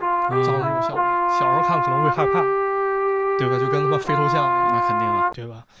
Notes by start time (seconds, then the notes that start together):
0.00 F4
0.31 G4
0.61 E4
0.95 F4
2.16 G4
4.07 F4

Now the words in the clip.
造造成这种效果。小时候看可能会害怕，对吧？就跟他妈飞头像一样，那肯定啊，对吧？